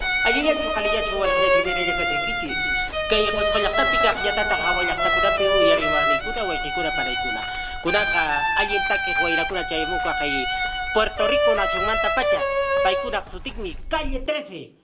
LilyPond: \new Staff \with { instrumentName = "violin" } { \time 4/4 \tempo 4 = 145 fis''4 dis''2 cis''4 | f''2 fis''4 dis''4~ | dis''4 e''4 fis''2 | e''4 d''4 e''4 fis''4~ |
fis''2. g''4 | a''4 g''2 fis''4~ | fis''2. d''4 | e''4. d''8 cis''2 | }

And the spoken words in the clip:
Aliyachu kaliyachu walakyachu mereya kasekichis. Kay qusqallaqtapiqa qillatata hawallaqtakunapi uyarimarniykuna wayqikuna panaykuna. Kunaqa allin takiq wayrakuna chaymunqa kay Puerto Rico nacionmanta pacha. Paykunaq sutikmi calle 13.